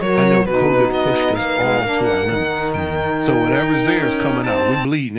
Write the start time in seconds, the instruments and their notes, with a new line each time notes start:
0.00 cello F#3, saxophone F#4, horn A#4, violin C#5
0.45 cello B2, saxophone D#4, horn F#4, violin B4
0.91 cello B3, violin D#5
1.35 cello A#3, horn B4, violin F5
1.61 cello G#3
1.82 cello A#3, saxophone D4, horn A#4
2.03 violin F#5
2.27 cello D#3, saxophone D#4
2.73 violin G5
3.55 cello D#4
3.99 cello C#4
4.42 cello C4, horn C5, violin A5